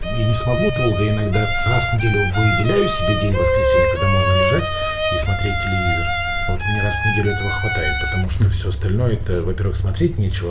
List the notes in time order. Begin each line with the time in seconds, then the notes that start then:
0.02 D#5
1.32 F5
1.98 G5
2.33 F5
2.64 D#5
3.33 C5
3.95 C#5
4.58 D#5
5.25 F5
6.59 G#5
7.24 F#5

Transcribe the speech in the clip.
И не смогу долго, иногда раз в неделю выделяю себе день воскресенья, когда можно лежать и смотреть телевизор. Вот мне раз в неделю этого хватает, потому что все остальное это, во-первых, смотреть нечего,